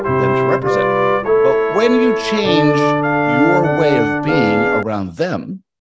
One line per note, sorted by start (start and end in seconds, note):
0.00 0.62 E4
0.00 0.60 G4
0.00 0.63 C5
0.07 0.61 C3
0.61 1.21 G3
0.61 1.22 F4
0.61 1.25 B4
0.61 1.24 D5
1.24 2.44 A3
1.24 2.45 E4
1.24 4.25 A4
1.24 2.44 C#5
2.44 3.65 D3
2.44 4.83 D4
2.44 3.02 D5
3.02 3.62 F5
3.63 4.25 D4
3.63 4.23 F#5
4.25 4.83 B3
4.25 4.83 G#4
4.25 4.83 F5